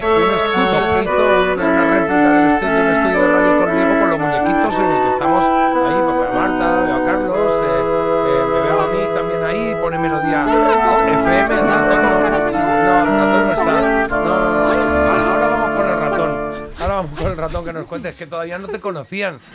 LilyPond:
<<
  \new Staff \with { instrumentName = "flute" } { \time 4/4 \tempo 4 = 115 e''4 fis''4 d''4 e''4 | fis''4 e''4 d''4 e''4 | fis''8 g''8 a''4 g''4 fis''4~ | fis''2 e''2~ |
e''2. g''4 | e''2 d''2 | f''4 e''2 d''4~ | d''1 | }
  \new Staff \with { instrumentName = "oboe" } { \time 4/4 cis''2 b'4 a'4~ | a'1~ | a'4 b'2.~ | b'1~ |
b'1 | a'4. g'8 fis'2 | a'4 ais'4 a'8 g'8 f'4~ | f'1 | }
  \new Staff \with { instrumentName = "clarinet" } { \time 4/4 a'2 fis'4 e'4 | d'4 cis'4 d'4 e'4 | d'8 e'8 fis'4 e'2 | dis'2 gis'2~ |
gis'2. e'8 d'8~ | d'8 b8 cis'4 a2 | d'2 cis'4 a4~ | a1 | }
  \new Staff \with { instrumentName = "bassoon" } { \time 4/4 a8 gis8 fis8 a8 b4 cis'4 | d'4 a4 b4 cis'4 | d'4 dis'4 e'4 b4 | b,2 e2~ |
e1 | a4 a,4 d2~ | d4 g4 a4 d4~ | d1 | }
>>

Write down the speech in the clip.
Sí, un estudio que hizo una, una réplica del de un estudio de radio con Lego con los muñequitos en el que estamos ahí. Pues veo a Marta, veo a Carlos, eh, eh, me veo a mí también ahí, pone melodía. ¿Está el ratón? FM, ¿Está el ratón, ratón no. caramelón? No, el ratón no, ¿No está. No, no, no. ahora, ahora vamos con el ratón. Ahora vamos con el ratón que nos cuentes que todavía no te conocían.